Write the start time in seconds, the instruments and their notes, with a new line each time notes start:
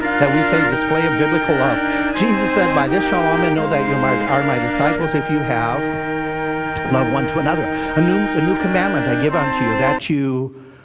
0.00 cello D4 F4, trumpet A#4 F5
0.71 cello D#4, trumpet G5
1.44 cello D4
2.12 cello C4, trumpet C5 G#5
2.85 cello A#3, trumpet G4 G5
3.56 cello G#3, trumpet C5 F5
4.29 cello A#3 D4, trumpet A#4
5.00 cello D#3 D#4, trumpet G5
7.85 cello D#4
8.58 cello D4
9.28 cello C4, trumpet C5 A5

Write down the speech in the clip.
that we say display of biblical love. Jesus said, By this shall all men know that you are my disciples if you have love one to another. A new, a new commandment I give unto you that you